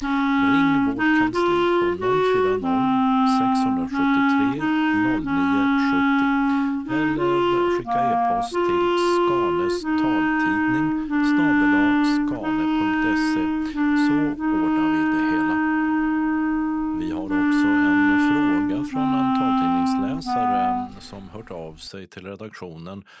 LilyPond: \new Staff \with { instrumentName = "clarinet" } { \time 4/4 \tempo 4 = 92 cis'4. dis'8 f'4 fis'4 | c'2 cis'4 dis'4 | cis'2~ cis'8 dis'8 f'4 | ais4 f'2 dis'4~ |
dis'4 d'2 dis'4~ | dis'4 d'4 dis'2~ | dis'2~ dis'8 d'4.~ | d'4 c'2 b4 | }